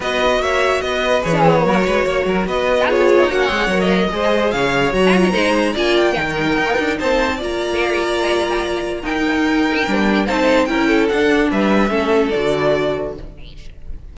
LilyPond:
<<
  \new Staff \with { instrumentName = "violin" } { \time 4/4 \tempo 4 = 146 dis''4 e''4 dis''4 cis''4~ | cis''2 dis''4 cis''4 | fis''4~ fis''16 dis''4.~ dis''16 f''4 | ais''2 gis''8 g''4.~ |
g''4 a''4 ais''2~ | ais''2 g''2~ | g''4 a''4 g''4 fis''4 | e''2 d''2 | }
  \new Staff \with { instrumentName = "violin" } { \time 4/4 b'4 cis''4 b'2 | ais'8 b'8 cis''8 ais'8 b'4 gis'4 | cis''2 c''4 cis''4~ | cis''4 c''4 d''4 ais'4~ |
ais'4 c''4 d''2~ | d''2 ais'2~ | ais'4 c''4 ais'8 a'4. | b'4 a'2. | }
  \new Staff \with { instrumentName = "viola" } { \time 4/4 fis'2. gis'4 | fis'2. f'4 | fis'8 gis'8 ais'4 gis'2 | fis'8 f'8 dis'4 f'4 dis'4~ |
dis'2 f'2~ | f'2 dis'2 | d'4 dis'4 e'4 d'4~ | d'4 cis'4 fis'2 | }
  \new Staff \with { instrumentName = "cello" } { \time 4/4 b4 ais4 b4 e4 | fis8 gis8 ais8 fis8 b2 | ais8 gis8 fis4 gis4 cis4 | fis4 gis4 ais4 dis4 |
dis'8 d'8 c'4 ais2~ | ais2 dis'2 | g4 c'4 cis'4 d'4 | g4 a4 d2 | }
>>